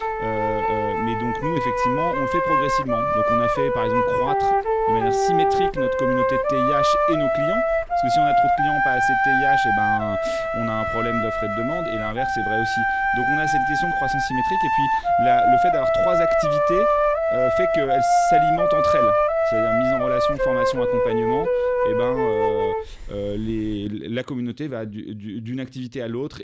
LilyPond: \new Staff \with { instrumentName = "flute" } { \time 4/4 \tempo 4 = 84 a'2 b'4 c''4 | d''4 b'4 g'8 a'8 g'4 | c''4 d''4 e''4 f''4 | g''2 e''2~ |
e''4 g''2. | a''4 f''4 e''4 d''4 | e''4 f''4 d''4 e''4 | d''8 c''8 b'8 a'8 b'4 a'4 | }